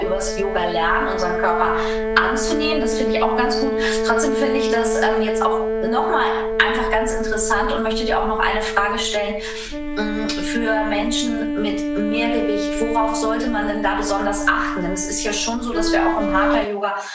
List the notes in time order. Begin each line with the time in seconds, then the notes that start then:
0.00 A3
9.70 D4
15.73 E4
16.18 D4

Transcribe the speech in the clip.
übers Yoga lernen, unseren Körper anzunehmen. Das finde ich auch ganz gut. Trotzdem finde ich das ähm, jetzt auch nochmal einfach ganz interessant und möchte dir auch noch eine Frage stellen. Mm, für Menschen mit Mehrgewicht, worauf sollte man denn da besonders achten? Denn es ist ja schon so, dass wir auch im Hatha-Yoga